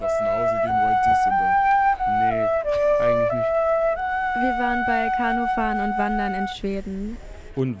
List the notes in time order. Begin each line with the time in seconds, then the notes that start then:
0.00 E5
0.66 F#5
1.29 G5
1.97 F#5
2.30 E5
2.63 D5
3.29 E5
3.95 F#5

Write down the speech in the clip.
dass du nach Hause gehen wolltest? Oder? Nee, eigentlich nicht. Wir waren bei Kanufahren und Wandern in Schweden. Und